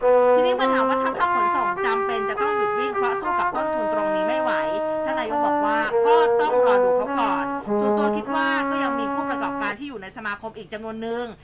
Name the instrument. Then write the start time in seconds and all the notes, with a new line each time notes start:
trombone
0.01 B3
0.57 C4
1.20 F4
1.76 G4
2.36 G#4
2.93 G4
3.24 F4
3.55 D#4
5.29 D4
5.88 A#3
6.49 B3
7.04 C#4
7.66 G#3
8.25 C#4